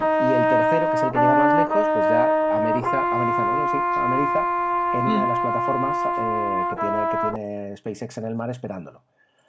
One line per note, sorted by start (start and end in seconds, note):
0.00 1.13 D#4
1.15 1.69 D4
1.69 2.82 D#4
2.84 6.76 F4
6.76 7.33 E4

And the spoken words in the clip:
Y el tercero, que es el que llega más lejos, pues ya ameriza, ameriza, no, sí, ameriza en una de mm. las plataformas eh, que, tiene, que tiene SpaceX en el mar esperándolo.